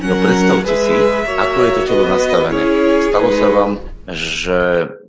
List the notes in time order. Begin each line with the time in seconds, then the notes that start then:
0.00 F#3 C#4 A#4 F#5
0.62 G#3 G#4 B4 E5
1.25 A#3 F#4 C#5
1.87 B3 B4 D#5
2.48 C#4 E4 G#4 C#5
3.12 G#3 D#4 B4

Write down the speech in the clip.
No predstavte si, ako je to telo nastavené. Stalo sa vám, že